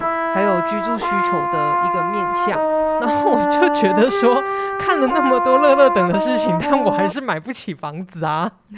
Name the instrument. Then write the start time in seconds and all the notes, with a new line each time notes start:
trombone
0.00 E4
1.02 F4
2.53 D#4
3.04 D4
4.06 G4
5.09 F4
6.10 D#4
6.61 D4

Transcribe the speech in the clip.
还有居住需求的一个面向。然后我就觉得说，看了那么多乐乐等的事情，但我还是买不起房子啊，